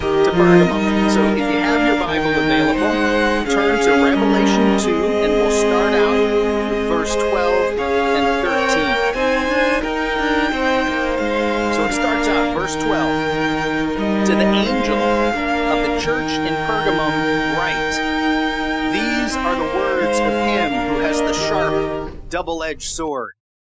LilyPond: <<
  \new Staff \with { instrumentName = "violin" } { \time 4/4 \tempo 4 = 87 dis''2 f''4 g''4 | fis''4 f''4 dis''2~ | dis''2.~ dis''16 f''8.~ | f''16 g''4 gis''4 g''4.~ g''16~ |
g''16 f''2 g''4.~ g''16~ | g''16 dis''4 f''2 g''8.~ | g''1~ | g''4 f''4. dis''4. | }
  \new Staff \with { instrumentName = "violin" } { \time 4/4 ais'1 | c''4 gis'4 ais'4 gis'4~ | gis'2~ gis'16 c''4 cis''8.~ | cis''4~ cis''16 c''4 ais'4 c''8.~ |
c''4~ c''16 ais'2~ ais'8.~ | ais'4~ ais'16 c''4 ais'4.~ ais'16~ | ais'1 | c''2 ais'2 | }
  \new Staff \with { instrumentName = "viola" } { \time 4/4 g'8 f'8 dis'4 d'4 dis'4~ | dis'4 cis'2 c'4~ | c'2~ c'16 gis'4.~ gis'16~ | gis'16 ais'4 dis'2~ dis'8.~ |
dis'4~ dis'16 d'4 dis'4.~ dis'16~ | dis'2~ dis'16 d'4 dis'8.~ | dis'1~ | dis'2 d'4 g'4 | }
  \new Staff \with { instrumentName = "cello" } { \time 4/4 dis8 f8 g4 ais4 dis4 | gis4 cis'4 g4 gis4~ | gis2.~ gis16 cis'8.~ | cis'16 c'8 ais8 c'8 d'8 dis'8 d'8 c'8 ais16~ |
ais16 gis4 ais4 dis4.~ dis16~ | dis16 g4 gis4 ais4 dis8.~ | dis2 dis'4. d'8 | c'8 ais8 gis4 ais4 dis4 | }
>>